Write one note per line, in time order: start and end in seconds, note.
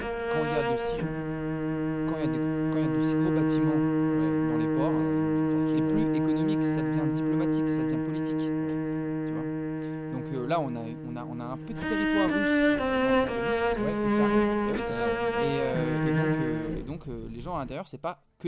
0.00 0.98 A#3
1.01 11.81 D#3
11.81 12.29 D#4
12.29 12.78 D4
12.78 13.27 C4
13.27 13.76 A#3
13.76 14.74 G#3
14.75 15.74 A#3
15.74 16.72 D#3